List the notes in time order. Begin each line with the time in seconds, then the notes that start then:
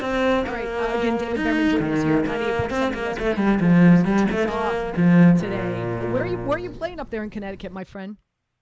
0.00 C4
0.46 A#3
1.36 D#4
1.79 D#3
2.26 A#3
2.69 C4
2.93 A#3
3.19 A3
3.36 G3
3.59 F3
4.04 G3
4.31 A3
4.48 A#3
4.96 F3
5.39 A#2